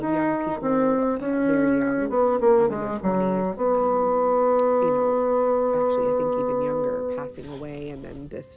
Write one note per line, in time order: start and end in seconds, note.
0.00 0.60 D#4
0.61 1.19 C4
1.19 2.09 C#4
2.09 2.39 B3
2.40 2.69 A#3
2.69 2.99 G#3
3.02 3.56 F#3
3.56 7.31 B3